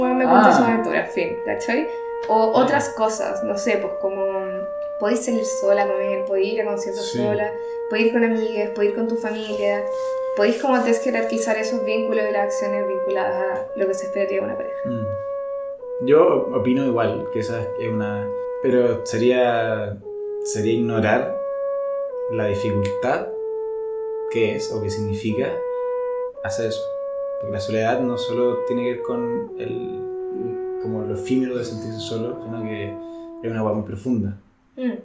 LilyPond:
\new Staff \with { instrumentName = "horn" } { \time 4/4 \tempo 4 = 57 f'4 ais'2 d''4~ | d''4 c''4 ais'2~ | ais'4 c''4 cis''4 c''4~ | c''4 cis''2 b'4~ |
b'2. gis'4 | cis''4 b'4 a'2 | b'4 cis''4. b'4 ais'8 | fis'2 e'2 | }